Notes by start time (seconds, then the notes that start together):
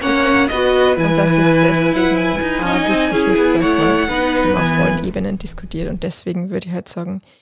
0.00 A#3 C#4 C#5 F#5
0.48 B3 F#4 B4 D#5
0.96 E3 E4 G#5
1.92 E4 F#5
2.16 G#5
2.41 D#4
2.62 C#4 D#4 D#5
2.88 C4
3.11 C#4 E4 G#4
3.36 B3
3.60 A3 C#5 F#5
4.08 B3 D#4 B4
4.54 E3 B3 G#5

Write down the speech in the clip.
betrifft und dass es deswegen auch wichtig ist, dass man dieses Thema auf allen Ebenen diskutiert. Und deswegen würde ich halt sagen,